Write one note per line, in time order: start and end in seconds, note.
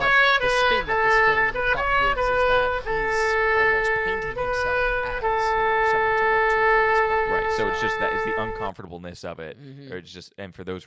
0.00 0.40 C#5
0.40 0.83 B4
0.87 1.52 A4
1.54 1.76 B4
1.76 2.15 C#5
2.15 2.81 B4
2.85 4.36 A4
4.36 5.22 B4
5.22 8.70 A4